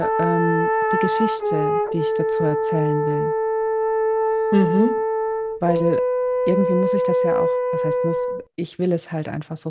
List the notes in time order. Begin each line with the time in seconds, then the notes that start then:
0.00 A4
1.39 G#4
1.87 A4
5.65 B4